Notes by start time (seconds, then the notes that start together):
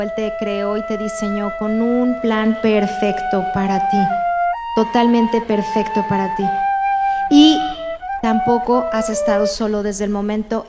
0.00 E5
2.71 F#5
3.64 G5
4.09 F5
4.53 A#5
5.49 A5
6.40 G5
7.28 F#5
7.74 E5
7.99 F#5
8.08 G5
8.20 F#5
8.71 E5
9.12 D5